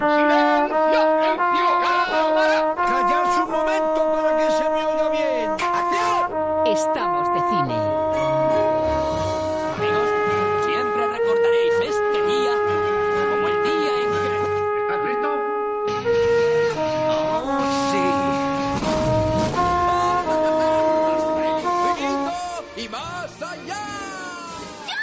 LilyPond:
\new Staff \with { instrumentName = "trombone" } { \time 4/4 \tempo 4 = 86 d'4 dis'4 f'4 dis'4 | f'4 dis'2. | f'4 dis'4 f'4 dis'4~ | dis'2 gis'2 |
ais'4 gis'2.~ | gis'2. ais'4 | dis'4 cis'2 dis'4 | f'4 dis'2 f'8 cis'8 | }